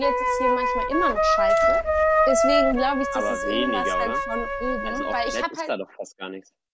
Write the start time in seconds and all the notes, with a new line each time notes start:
0.01 B4
0.90 C#5
1.14 D#5
1.36 E5
1.84 D#5
2.27 E5
2.75 C#5